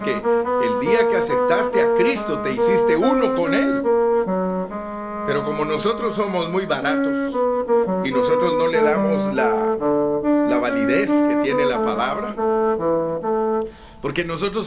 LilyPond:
\new Staff \with { instrumentName = "bassoon" } { \time 4/4 \tempo 4 = 141 gis8 ais8 b4 ais4 b4 | ais4 gis4 ais4 c'4 | cis'4 ais4 fis4 gis4~ | gis1 |
cis'4~ cis'16 b8. ais8 fis8 b4~ | b8 a8 g4 a4 d4 | d'4 cis'4 d'4 b8 a8 | gis4 a4 e4 a4 | }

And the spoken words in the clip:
que el día que aceptaste a Cristo te hiciste uno con Él. Pero como nosotros somos muy baratos y nosotros no le damos la, la validez que tiene la palabra, porque nosotros